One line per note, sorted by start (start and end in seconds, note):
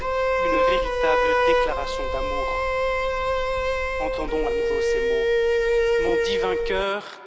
0.00 0.83 C5
0.83 1.69 B4
1.69 4.26 C5
4.27 6.83 A#4